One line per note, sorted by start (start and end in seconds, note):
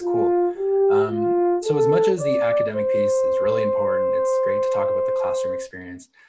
0.00 0.55 F4
0.55 1.08 G4
1.08 1.62 F4
1.62 2.16 A4
2.17 2.72 D5
2.72 5.71 C5